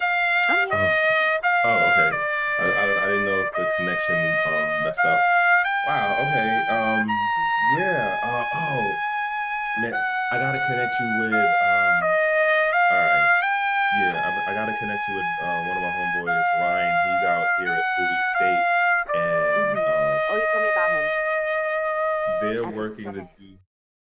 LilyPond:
\new Staff \with { instrumentName = "trumpet" } { \time 4/4 \tempo 4 = 85 f''4 dis''4 f''4 d''4~ | d''4 dis''2 f''4 | g''2 ais''4 gis''4~ | gis''2 fis''2 |
f''4 dis''4 f''4 g''4 | gis''2. f''4~ | f''4 fis''4 f''4 d''4 | dis''1 | }